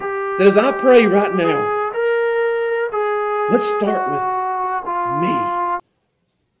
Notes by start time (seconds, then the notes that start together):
0.00 G4
1.43 G#4
1.93 A#4
2.92 G#4
3.85 F#4
4.85 F4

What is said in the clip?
That as I pray right now, Let's start with me.